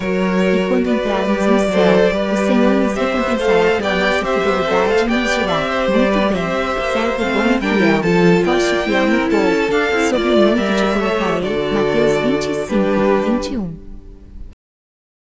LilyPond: <<
  \new Staff \with { instrumentName = "violin" } { \time 4/4 \tempo 4 = 142 cis''2 d''2~ | d''2. e''4 | f''4 g''4 e''4. f''8 | g''4 e''4 d''4 e''4~ |
e''4 f''4 g''4 a''4 | g''2 a''4 f''4 | d''4 e''2 d''4~ | d''2 b'2 | }
  \new Staff \with { instrumentName = "violin" } { \time 4/4 ais'2 b'2 | c''4 b'2 c''4~ | c''4 d''4 c''2 | d''4. c''4 b'8 c''4~ |
c''2 ais'4 a'4 | d''4 c''8 ais'8 a'2 | d''2 cis''4 a'4~ | a'2 g'2 | }
  \new Staff \with { instrumentName = "viola" } { \time 4/4 fis'2. g'4 | a'4 g'2. | a'4 g'2 a'4 | g'1~ |
g'4 c'4 d'8 e'8 f'4~ | f'4 e'2 d'8 e'8 | f'4 ais'4 a'8 g'8 fis'4~ | fis'2 d'2 | }
  \new Staff \with { instrumentName = "cello" } { \time 4/4 fis2 b8 a8 g4 | fis4 g2 c'8 b8 | a4 b4 c'8 b8 c'8 a8 | b4 c'4 g4 c'4 |
ais4 a4 g4 f4 | ais4 c'4 cis'4 d'8 c'8 | ais8 a8 g4 a4 d4~ | d2 g2 | }
>>